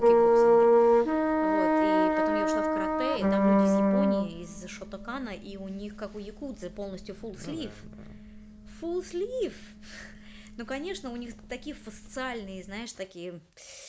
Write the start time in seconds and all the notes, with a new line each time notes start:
0.00 A#3
1.04 D#4
3.20 G3
4.26 G#3